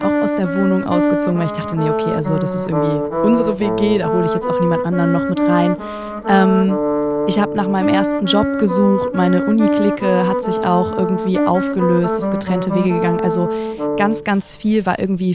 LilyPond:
\new Staff \with { instrumentName = "bassoon" } { \time 4/4 \tempo 4 = 135 d'4 cis'4 d'4 gis4 | a4 fis4 d4 e4 | a,4 a4 b4 cis'4 | d'4 gis4 a4 d4~ |
d4. d'4 cis'4 b8~ | b8 cis'4 d'4 b4 a8~ | a4. d'8 cis'8 b8 a8 g8 | fis8 g8 a2 d4 | }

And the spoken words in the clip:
auch aus der Wohnung ausgezogen, weil ich dachte, nee, okay, also das ist irgendwie unsere WG, da hole ich jetzt auch niemand anderen noch mit rein. Ähm, ich habe nach meinem ersten Job gesucht, meine Uni-Clique hat sich auch irgendwie aufgelöst, ist getrennte Wege gegangen. Also ganz, ganz viel war irgendwie